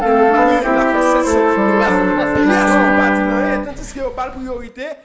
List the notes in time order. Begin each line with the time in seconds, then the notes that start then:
0.00 A3 C4 A4 F5
0.29 B3 D4
0.62 C4 E4 G4 E5
0.93 B3 D5
1.23 A3 A4 C5
1.55 G3
1.85 F#3 D4
2.15 D3
2.43 G3 G4 B4